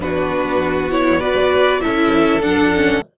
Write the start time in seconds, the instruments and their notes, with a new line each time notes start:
0.00 cello B3, viola D4, violin F#4 B4
0.90 viola E4, violin C#5
1.19 viola F#4, violin B4 D5
1.80 cello C#4, viola E4, violin A4 E5
2.40 cello D4, viola D4, violin F#5
2.74 viola C#4